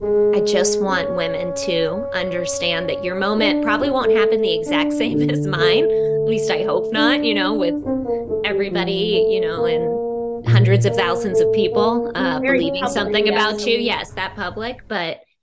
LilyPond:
\new Staff \with { instrumentName = "tuba" } { \time 4/4 \tempo 4 = 138 gis2 cis'2~ | cis'2.~ cis'8. d'16~ | d'8. cis'8 a4. d'4 d16~ | d8. a2.~ a16 |
d'2 c'8 ais8 a8 g8 | f4 a4 ais2 | ais,4 ais4 a4 ais4 | c'4 cis'4 gis2 | }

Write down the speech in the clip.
i just want women to understand that your moment probably won't happen the exact same as mine. At least i hope not you know with everybody you know and hundreds of thousands of people uh Very believing public, something about you. Yes that public. But